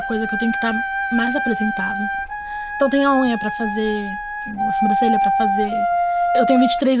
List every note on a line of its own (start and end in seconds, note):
0.00 2.26 G5
2.28 4.54 G#5
4.55 5.68 G5
5.68 6.81 F5